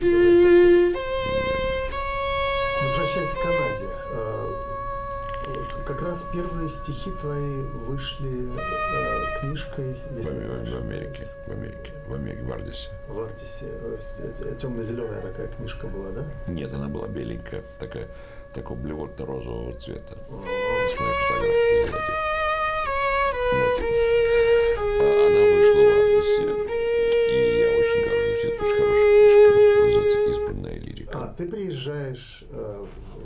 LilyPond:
\new Staff \with { instrumentName = "viola" } { \time 4/4 \tempo 4 = 63 f'4 c''4 cis''4. c''8 | cis''1~ | cis''4 dis''4 cis''2~ | cis''1~ |
cis''1~ | cis''4. b'8 cis''8 ais'8 dis''4 | cis''8 b'8 ais'4 gis'2 | ais'2 gis'2 | }